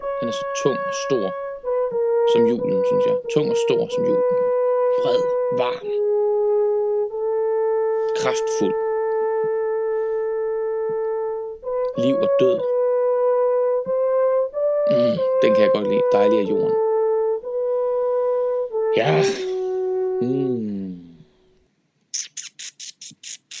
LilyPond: \new Staff \with { instrumentName = "horn" } { \time 4/4 \tempo 4 = 93 cis''2~ cis''8 b'8 ais'4 | b'4 ais'4 b'2~ | b'4 gis'2 a'4~ | a'1~ |
a'2 b'8 cis''4 b'8~ | b'4. c''4 d''4 c''8~ | c''8 b'4 a'4. b'4~ | b'4 a'8 g'8 fis'2 | }